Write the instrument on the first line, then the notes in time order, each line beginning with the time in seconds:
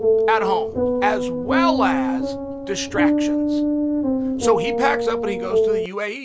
tuba
0.00 A3
0.75 B3
1.48 C4
2.20 C#4
2.95 D4
4.03 C4
4.41 A#3
5.49 A3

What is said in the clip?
at home as well as distractions. So he packs up and he goes to the UAE.